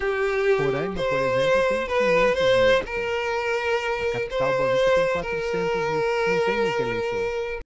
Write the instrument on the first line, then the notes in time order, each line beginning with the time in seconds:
violin
0.00 G4
0.96 C5
1.88 B4
2.35 C5
2.85 A#4
4.30 C5
5.22 A#4